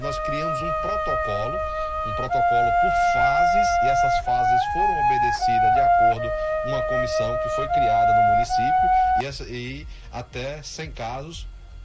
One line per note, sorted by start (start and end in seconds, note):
0.00 2.29 D#5
2.29 4.21 F5
4.24 4.60 F#5
4.60 5.37 G#5
5.39 5.75 F#5
5.75 6.13 F5
6.15 7.68 D#5
7.68 8.45 F5
8.47 9.21 F#5